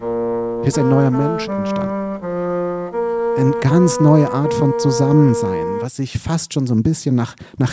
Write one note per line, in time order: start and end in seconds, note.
0.00 0.72 A#2
0.72 1.08 A#3
1.12 1.46 A3
1.46 2.19 G3
2.21 2.91 F3
2.91 3.65 A#3
3.65 4.38 B3
4.41 5.86 A#3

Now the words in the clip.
Hier ist ein neuer Mensch entstanden. Eine ganz neue Art von Zusammensein, was sich fast schon so ein bisschen nach, nach